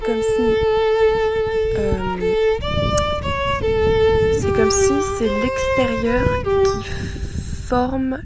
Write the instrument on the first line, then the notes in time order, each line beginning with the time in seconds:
violin
0.00 A4
1.97 A#4
2.20 A4
2.60 D5
3.22 C#5
3.61 A4
4.41 G4
5.23 C5
6.05 B4
6.44 G4